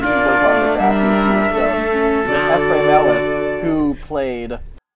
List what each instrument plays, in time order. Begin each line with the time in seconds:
0.00 cello A#3, viola D4, oboe F4, violin D5
0.41 cello A3
0.78 cello G3, oboe A#4, violin E5
1.50 cello A3, oboe A4
1.92 viola C#4
2.24 cello D3, viola F#4, violin D5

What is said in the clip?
he was on Degrassi as Peter Stone. Then Ah. Ephraim Ellis, who played,